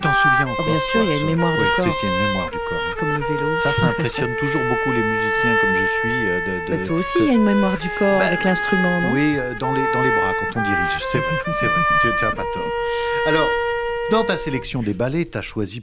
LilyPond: \new Staff \with { instrumentName = "oboe" } { \time 4/4 \tempo 4 = 131 g'4 c''2 ais'4 | c''4. ais'4 a'8 ais'4~ | ais'4 a'2.~ | a'2. cis''4 |
b'4 gis'2.~ | gis'4 a'2 g'4 | c''4 d''2 ais'4~ | ais'1 | }